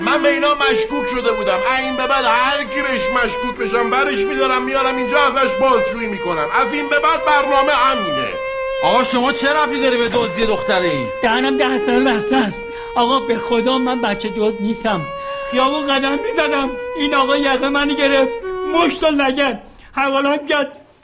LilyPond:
\new Staff \with { instrumentName = "violin" } { \time 4/4 \tempo 4 = 101 e'4 a'8 b'8 c''4 d''4~ | d''8 c''4 b'8 g'2 | b'4 c''4 ais'2 | c''4 d''4 c''4. ais'8~ |
ais'4 c''2 gis'4~ | gis'4 ais'2.~ | ais'4 cis''2 ais'4 | b'2 ais'4 fis'4 | }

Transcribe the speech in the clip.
من به اینا مشکوک شده بودم. این به بعد هر کی بهش مشکوک بشم برش میدارم میارم اینجا ازش بازجویی می‌کنم. از این به بعد برنامه همینه آقا شما چه رفتی داری به دزدی دختره این؟ دهنم ده سال بسته است آقا به خدا من بچه دوز نیستم. خیابون قدم می‌زدم. این آقا یقه منو گرفت. مشت و لگن حوالم کرد.